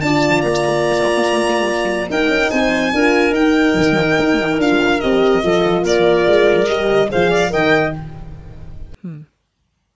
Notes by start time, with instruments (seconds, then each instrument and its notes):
0.00 tuba D4, horn F4, clarinet D5, violin A5
0.41 tuba A#3, violin A#5
2.09 horn D#4, tuba D#4, clarinet A#4, violin G5
2.28 tuba C#4
2.50 tuba C4, clarinet C5, violin G#5
2.92 tuba D4, horn F4, clarinet A#4
3.30 tuba D#4, horn D#4, violin G5
3.77 tuba D#3
4.18 tuba D#4
4.58 tuba D4, horn F4, violin F5
5.00 tuba C4, horn G4, violin D#5
5.42 tuba F3, horn F4, clarinet A4
5.82 tuba A#3, clarinet A#4, violin D5
6.26 tuba G#3
6.67 tuba G3, horn G4, violin D#5
7.08 tuba F3, horn G#4, clarinet C5, violin F5
7.30 clarinet D5
7.49 tuba D#3, horn A#4, clarinet D#5, violin G5